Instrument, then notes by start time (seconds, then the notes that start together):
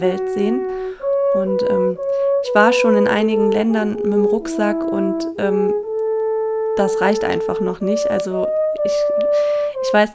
horn
0.00 F#4
1.00 C#5
1.45 B4
1.95 C#5
2.44 B4
3.16 A4
3.68 G#4
3.78 F#4
3.93 G#4
4.40 E4
5.35 G#4
5.83 A4
7.80 D5
8.31 D#5
8.77 D5
9.74 C5